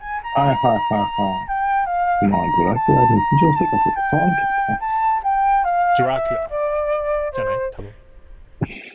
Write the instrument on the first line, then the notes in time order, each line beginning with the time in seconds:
flute
0.00 G#5
0.23 A#5
1.47 G5
1.85 F5
2.31 A#5
2.74 A5
3.15 A#5
3.55 A5
3.95 G5
4.80 A5
5.23 G5
5.64 F5
6.06 E5
6.50 D5
7.32 C5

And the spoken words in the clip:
はいはいはいはい。まあ、ドラキュラ日常生活って変わんけどな。ドラキュラ。じゃない？多分。